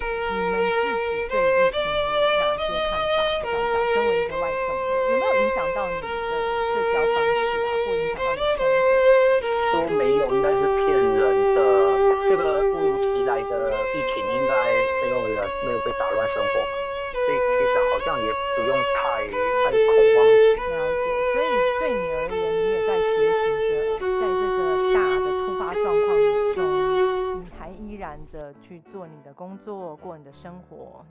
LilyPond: \new Staff \with { instrumentName = "violin" } { \time 4/4 \tempo 4 = 70 ais'4. c''8 d''4 dis''4 | ais'4 c''2 ais'4~ | ais'4. c''16 d''16 c''4 ais'8 gis'8 | g'1 |
c''2 cis''2 | b'4 cis''4. b'8 a'4 | b'2 a'2 | fis'2 gis'4 fis'4 | }